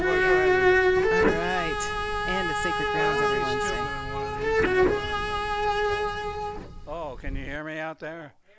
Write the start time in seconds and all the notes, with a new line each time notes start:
0.00 F#4
1.03 A4
1.28 G#4
4.42 A4
4.65 F#4
4.87 G#4